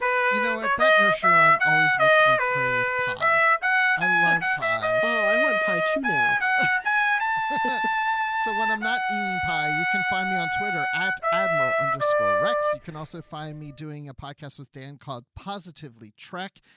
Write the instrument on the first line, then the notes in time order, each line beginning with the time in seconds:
trumpet
0.00 B4
0.62 C#5
0.79 D#5
1.22 E5
1.59 F#5
1.98 D#5
2.38 B4
3.20 E5
3.61 F#5
4.00 G#5
4.40 F#5
4.61 E5
4.81 D#5
6.03 G#5
6.40 F#5
6.84 G#5
7.20 A5
8.80 F#5
11.22 E5
11.99 D5